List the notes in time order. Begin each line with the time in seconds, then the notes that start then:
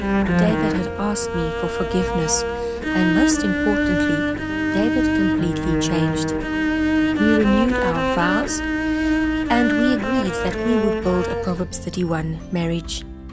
0.00 G3
0.28 F3
0.49 D#3
0.76 A#3
2.83 D#4
3.33 D4
4.38 D#4
5.38 D#3
6.41 D#4
7.16 D4
7.43 C4
7.70 B3
7.95 C4
8.19 D4
8.47 D#4
9.46 D4
10.02 C4
10.26 A#3
10.52 A3
11.02 A#3